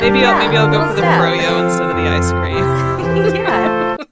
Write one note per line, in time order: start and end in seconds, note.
0.00 0.46 G3
0.00 0.95 D4
0.00 0.48 G4
0.00 1.44 A#4
0.47 0.95 D3
0.47 0.93 F4
0.93 1.44 E3
0.93 3.47 C4
0.93 1.41 G4
1.44 1.91 F3
1.44 2.51 F4
1.44 2.51 A4
1.91 2.51 F2
2.51 3.00 C3
2.51 2.99 E4
2.51 2.99 G4
3.00 3.48 E3
3.00 3.49 G4
3.00 3.97 C5
3.48 3.97 A3
3.48 3.96 F4
3.48 3.97 A4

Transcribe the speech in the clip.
maybe Yeah, i'll maybe i'll go little for the step. froyo instead of the ice cream yeah.